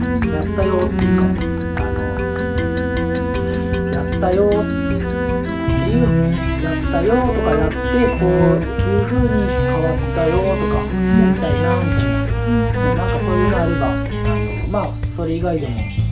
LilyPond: \new Staff \with { instrumentName = "cello" } { \time 4/4 \tempo 4 = 132 b8 ais8 gis4 fis4 b4~ | b1~ | b2 cis'4 b4 | e'4 e4 e'8 dis'8 cis'8 b8 |
a4 b4 e4 ais4 | b2 ais4 gis4 | fis4 b4 cis'4 ais4 | b8 ais8 gis8. b16 cis'4 gis4 | }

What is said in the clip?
やったよっていうかあのやったよっていうやったよとかやってこういう風に変わったよとかやりたいなみたいな、ね、なんかそういうのあればあのまあそれ以外でも